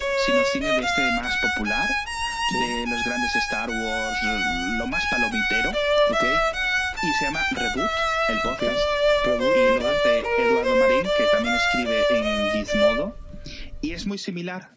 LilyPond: \new Staff \with { instrumentName = "violin" } { \time 4/4 \tempo 4 = 147 cis''4. dis''8 f''4 fis''4 | gis''4 ais''2 gis''4~ | gis''4 fis''2. | gis''4 fis''4 d''4 e''4 |
fis''4 a''4 g''8 fis''8 e''4~ | e''4 d''2 c''4 | d''4 ais'4 c''4 d''4 | f''4 d''4 dis''4 d''4 | }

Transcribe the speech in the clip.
sino cine de este más popular, Sí. de los grandes Star Wars, lo más palomitero, ¿Ok? y se llama Reboot, el podcast. Reboot. Y lo hace Eduardo Marín, que también escribe en Gizmodo. Y es muy similar.